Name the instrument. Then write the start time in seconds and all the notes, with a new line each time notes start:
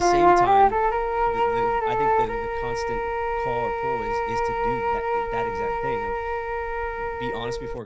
flute
0.00 F4
0.46 G4
0.70 A4
0.91 A#4
1.80 A4
2.28 A#4